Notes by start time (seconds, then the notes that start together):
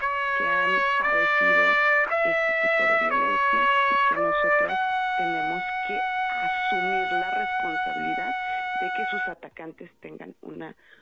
0.00 C#5
1.02 D5
2.10 E5
3.10 C#5
4.15 D5
4.68 F#5